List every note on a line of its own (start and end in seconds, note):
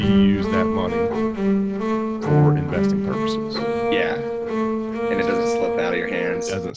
0.01 0.43 G3
0.43 0.88 A3
0.88 1.10 A#3
1.14 1.35 A3
1.35 1.79 G3
1.79 2.24 A3
2.25 2.70 D3
2.72 3.11 G3
3.11 3.55 A3
3.58 4.48 A#3
4.49 4.94 A3
4.94 6.70 A#3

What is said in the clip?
use that money for investing purposes. Yeah. And it doesn't slip out of your hands It doesn't